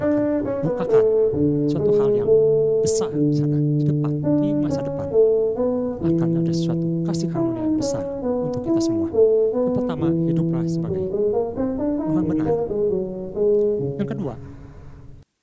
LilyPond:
\new Staff \with { instrumentName = "tuba" } { \time 4/4 \tempo 4 = 135 d'4 cis'8 b8 a4 d4 | gis4 a2 d4~ | d4. d'4 cis'4 a8~ | a8 b4 e2~ e8~ |
e8 e'8 dis'8 cis'4 b4 e'8~ | e'8 a4 b4 e4.~ | e8 fis8 gis8 ais8 c'8 d'8 dis'8 dis8 | ais8 gis8 fis4 gis4 cis4 | }